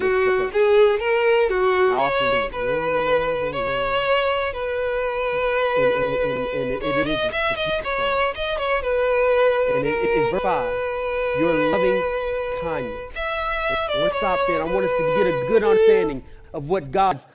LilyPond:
\new Staff \with { instrumentName = "violin" } { \time 4/4 \tempo 4 = 119 fis'4 gis'4 ais'4 fis'4 | cis''4 b'2 cis''4~ | cis''4 b'2.~ | b'4. cis''8 dis''8 e''8 dis''8 cis''8~ |
cis''8 dis''8 cis''8 b'2 ais'8~ | ais'8 b'2.~ b'8~ | b'2 e''4. d''8 | cis''4 b'2 a'4 | }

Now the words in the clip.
this verse. I often sing it, Your love, oh Lord. And, and, and, and it, is, it's a beautiful song. And in verse 5, your loving kindness. I want to stop there I want us to get a good understanding of what God's